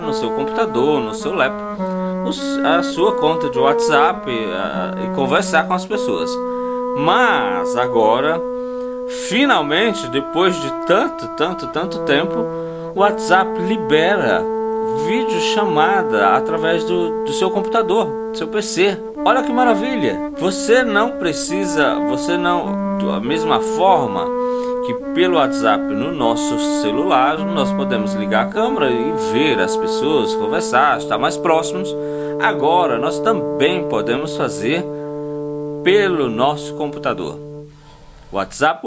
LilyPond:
\new Staff \with { instrumentName = "bassoon" } { \time 4/4 \tempo 4 = 51 a4 gis8 fis8 cis'8 b8 ais8 gis8 | fis4 b2. | e'2 e4 a4~ | a1~ |
a16 d'4 cis'4 d'4 g8 a16~ | a16 b4 cis'4 d'4 g8.~ | g16 a2 d4.~ d16~ | d1 | }